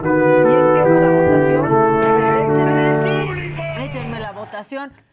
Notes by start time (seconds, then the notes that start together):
0.00 D#3 B3 F#4 B4
0.44 A4
0.84 E3 E4 G4
1.25 D3
1.62 C#3 A3 A4
2.45 D3 D4 F#4